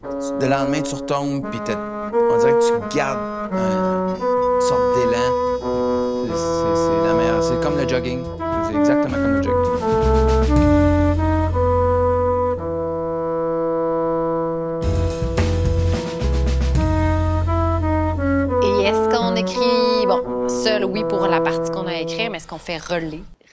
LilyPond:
\new Staff \with { instrumentName = "bassoon" } { \time 4/4 \tempo 4 = 86 cis2 gis4 ais4 | gis4 fis4 b2 | b,4 e2. | e'8 d'8 cis'8 b8 a4 d'4 |
dis'8 b4. e2~ | e1 | dis'4 e'8 dis'8 cis'8 b8 a8 fis8 | b4 b,4 e2 | }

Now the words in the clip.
Le lendemain, tu retombes, puis on dirait que tu gardes une sorte d'élan c'est la meilleure. C'est comme le jogging. C'est exactement comme le jogging. Et est-ce qu'on écrit, bon, seul, oui, pour la partie qu'on a écrite, mais est-ce qu'on fait relire?